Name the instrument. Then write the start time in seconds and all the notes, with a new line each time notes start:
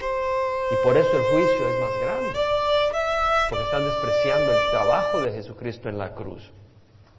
violin
0.00 C5
2.34 D5
2.93 E5
3.52 D5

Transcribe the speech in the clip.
Y por eso el juicio es más grande. Porque están despreciando el trabajo de Jesucristo en la cruz.